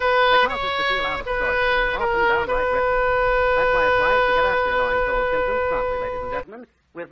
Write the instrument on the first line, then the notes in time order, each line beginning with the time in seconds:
oboe
0.00 B4
0.48 C#5
1.26 B4
1.99 A#4
2.47 B4